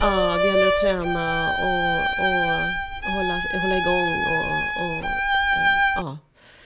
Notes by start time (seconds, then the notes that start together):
0.00 D5
1.03 G5
3.01 G#5
5.02 G5